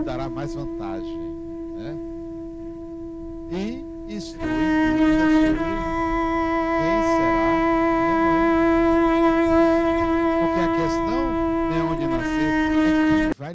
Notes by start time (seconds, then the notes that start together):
0.00 E4
4.43 D#4
5.55 E4
12.19 D#4